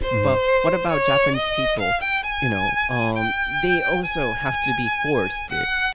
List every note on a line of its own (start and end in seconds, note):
0.02 0.89 C5
0.89 1.34 C#5
1.34 1.78 D#5
1.79 2.00 F5
2.00 2.23 G5
2.23 3.12 G#5
3.15 4.03 G5
4.03 5.48 G#5
5.50 5.93 F#5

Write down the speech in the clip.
But what about Japanese people? You know, um, they also have to be forced, to,